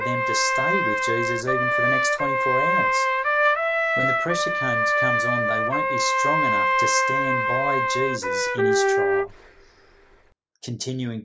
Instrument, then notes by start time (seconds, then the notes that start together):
trumpet
0.00 C5
1.46 D5
2.19 C5
3.24 D5
3.56 E5
4.28 D5
5.71 C5
8.22 B4
8.57 G4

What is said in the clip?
them to stay with Jesus even for the next 24 hours. When the pressure comes, comes on, they won't be strong enough to stand by Jesus in his trial continuing